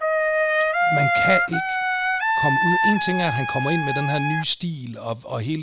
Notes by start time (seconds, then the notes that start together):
0.00 D#5
0.73 F5
1.52 F#5
2.20 A5
2.95 G#5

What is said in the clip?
man kan ikke komme ud. En ting er, at han kommer ind med den her nye stil, og, og hele